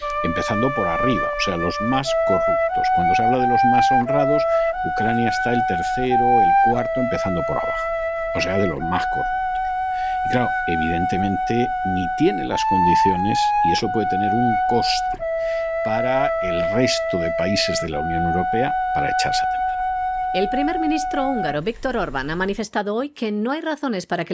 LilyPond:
\new Staff \with { instrumentName = "flute" } { \time 4/4 \tempo 4 = 89 d''2. e''4 | fis''4 g''4 e''4 fis''4~ | fis''4 g''4 e''2~ | e''4 fis''2.~ |
fis''2~ fis''8 a''4 gis''8~ | gis''8 fis''2 e''4.~ | e''2~ e''8 fis''4.~ | fis''1 | }